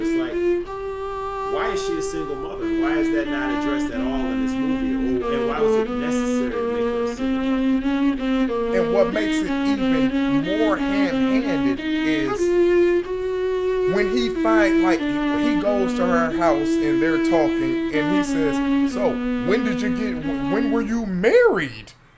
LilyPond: \new Staff \with { instrumentName = "viola" } { \time 4/4 \tempo 4 = 92 e'8 f'8 g'2. | e'4 d'4 c'2 | ais8 a8 b4 ais4 c'4 | cis'8 c'8 ais4 dis'8 cis'8 c'8 cis'8 |
dis'8 cis'8 c'8 cis'8 dis'8. gis'16 f'4 | fis'2 e'4 d'4 | b4 e'2~ e'8 d'8 | cis'4 b2 cis'4 | }